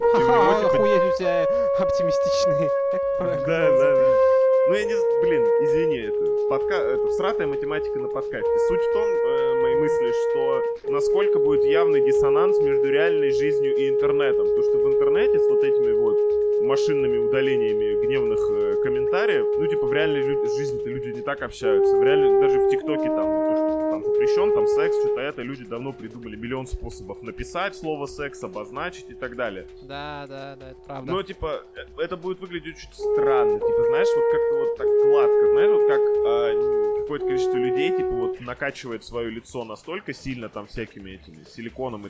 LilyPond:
\new Staff \with { instrumentName = "horn" } { \time 4/4 \tempo 4 = 50 ais'8 c''8 cis''2 c''4 | ais'4 gis'2 ais'4~ | ais'4 gis'2.~ | gis'1~ |
gis'2 g'4 dis'4 | gis'4 fis'2.~ | fis'2.~ fis'8 gis'8 | ais'4 gis'2 fis'4 | }